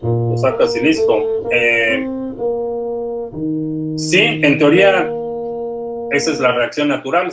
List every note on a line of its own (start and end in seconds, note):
0.02 0.47 A#2
0.47 0.94 A#3
0.95 1.42 A3
1.43 1.88 A#3
1.88 2.35 C4
2.38 3.32 A#3
3.33 4.71 D#3
4.71 6.60 A#3